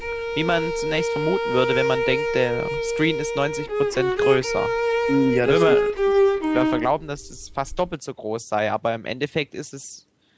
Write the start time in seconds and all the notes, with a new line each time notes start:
0.00 A#4
3.68 G#4
3.95 F#4
4.16 G#4
4.42 A#4
5.43 G#4
5.96 G4
6.41 D#4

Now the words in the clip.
wie man zunächst vermuten würde, wenn man denkt, der Screen ist 90% größer. Ja, das Wenn man- stimmt. Scheinwerfer glauben, dass es fast doppelt so groß sei, aber im Endeffekt ist es